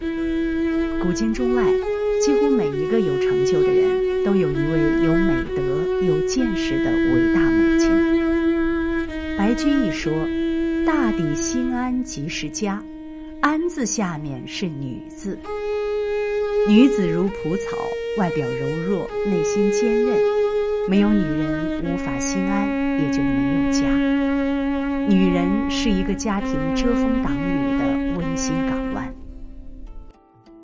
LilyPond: \new Staff \with { instrumentName = "viola" } { \time 4/4 \tempo 4 = 66 e'4. fis'8 gis'4 fis'4~ | fis'4 e'4 fis'4 e'4~ | e'2 dis'4 e'4~ | e'4 dis'2.~ |
dis'4 gis'2 ais'4~ | ais'4 gis'2 dis'4 | cis'1~ | cis'4 c'4 cis'4 c'4 | }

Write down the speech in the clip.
古今中外，几乎每一个有成就的人都有一位有美德、有见识的伟大母亲。白居易说：“大抵心安即是家，安字下面是女字。女子如蒲草，外表柔弱，内心坚韧。没有女人，无法心安，也就没有家。女人是一个家庭遮风挡雨的温馨港湾。